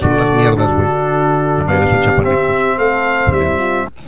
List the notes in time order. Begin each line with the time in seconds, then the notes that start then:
0.00 D3 F#4 A4 D5
0.55 D4 F#4 A4
1.66 B3 G4 F5
2.23 C4 E5
2.77 A3 A4 F5
3.30 G3 E4 E5
3.58 F4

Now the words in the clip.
son unas mierdas, güey. La mayoría son chapanecos, culeros.